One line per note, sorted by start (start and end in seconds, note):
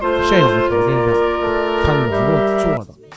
0.00 0.69 A3
0.00 2.09 F4
0.00 0.70 C5
0.00 0.69 C5
0.69 1.39 A#3
0.69 2.77 A#4
0.69 2.09 D5
1.40 2.09 A3
2.09 2.77 G3
2.09 2.77 G4
2.09 2.77 E5